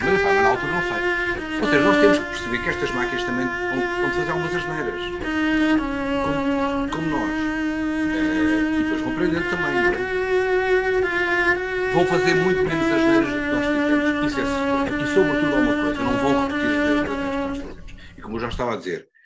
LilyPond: \new Staff \with { instrumentName = "cello" } { \time 4/4 \tempo 4 = 109 g'4 f'4. dis'8 d'4 | f'1~ | f'4. dis'4 cis'4.~ | cis'8 dis'2.~ dis'8~ |
dis'4 f'4 fis'2 | f'4 fis'2 e'4 | d'2 cis'4 d'4~ | d'4 cis'4 d'4 cis'4 | }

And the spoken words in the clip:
Mas, pá, mas na altura não sei. Ou seja, nós temos que perceber que estas máquinas também vão, de fazer algumas asneiras, como, como nós. Uh, e depois vão aprendendo também, não é? Vão fazer muito menos asneiras do que nós fizemos, isso é certeza. E, sobretudo, há uma coisa: não vão repetir as mesmas asneiras que nós fazemos. E como eu já estava a dizer,